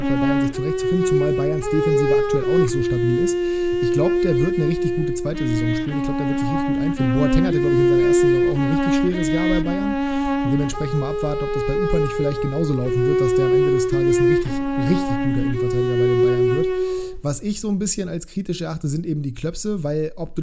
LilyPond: \new Staff \with { instrumentName = "viola" } { \time 4/4 \tempo 4 = 112 cis'4 fis'2 gis'4~ | gis'8 fis'8 f'2.~ | f'2 dis'4 cis'4~ | cis'4 c'4 f'2 |
cis'4 dis'4 cis'2 | gis'1 | fis'2 f'4 cis'4~ | cis'4 fis'2. | }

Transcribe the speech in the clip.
hat, bei Bayern sich zurechtzufinden, zumal Bayerns Defensive aktuell auch nicht so stabil ist. Ich glaube, der wird eine richtig gute zweite Saison spielen. Ich glaube, der wird sich richtig gut einfinden. Boateng hatte, glaube ich, in seiner ersten Saison auch ein richtig schweres Jahr bei Bayern. Und dementsprechend mal abwarten, ob das bei Upa nicht vielleicht genauso laufen wird, dass der am Ende des Tages ein richtig, richtig guter Innenverteidiger bei den Bayern wird. Was ich so ein bisschen als kritisch erachte, sind eben die Klöpse, weil ob du